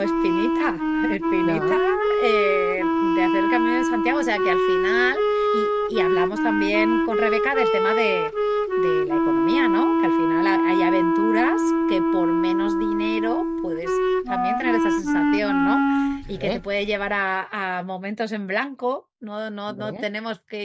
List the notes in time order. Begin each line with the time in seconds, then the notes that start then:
0.00 E4
0.75 D#4
1.19 E4
1.58 F#4
1.97 G#4
2.77 E4
4.33 F#4
5.12 G#4
5.91 F#4
6.31 D#4
6.70 E4
7.08 G#4
7.51 A4
8.32 G#4
8.67 F#4
9.06 E4
13.82 F#4
14.23 B3
14.61 E4
15.02 D4
15.40 C#4